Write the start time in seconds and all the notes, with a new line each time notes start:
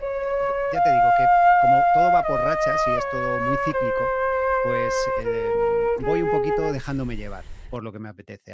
0.00 C#5
0.74 F5
2.23 D#5
2.97 C#5
3.72 C5
5.23 A#4
6.01 G#4